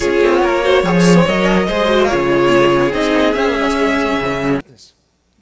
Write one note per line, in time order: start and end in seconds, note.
0.00 0.22 C#4
0.00 0.62 F4
0.00 0.39 G#4
0.00 1.25 C#5
0.22 0.41 C4
0.41 0.83 A#3
0.41 0.63 A#4
0.62 0.83 F#4
0.62 0.82 C5
0.82 1.25 F3
0.82 1.26 G#4
0.82 1.66 C#5
1.26 1.68 F#3
1.26 1.69 A#4
1.26 2.08 D#5
1.66 2.10 G#3
1.66 1.88 G#4
1.66 2.08 C5
1.88 2.09 F#4
2.08 2.93 C#3
2.08 2.92 F4
2.08 4.61 G#4
2.08 2.92 C#5
2.92 3.34 C4
2.92 3.34 D#4
2.92 3.33 D#5
3.33 4.18 C#4
3.33 4.61 C#4
3.33 4.59 E5
4.19 4.61 C#3